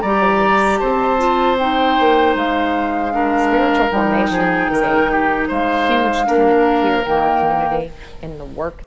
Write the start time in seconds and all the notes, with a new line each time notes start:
0.00 G3 G4 D5 A#5
0.78 C4 C5 A5
1.17 F4
1.58 D#4 G5
1.99 A#3
2.35 G#3 F5
3.11 D4 A#4
3.91 G3 D#4 G5
4.29 F3 G#4
4.70 D#3 A#4
5.11 G4
5.48 G#3 C5 F5
6.24 A#3 D4 A#4
7.04 D#3 A#3 G5